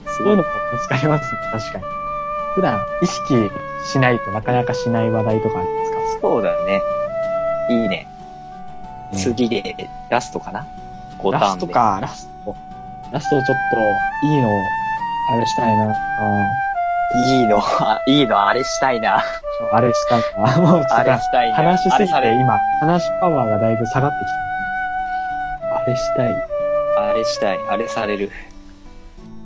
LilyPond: \new Staff \with { instrumentName = "flute" } { \time 4/4 \tempo 4 = 68 d''4 e''4 d''2 | cis''4 b'4 a'4 d''4 | e''4 fis''2.~ | fis''2. g''4 |
a''4 ais''8 a''8 g''4 f''4 | e''2 d''4 e''4 | fis''4 g''4 e''4 fis''4~ | fis''4 e''4 d''4 cis''4 | }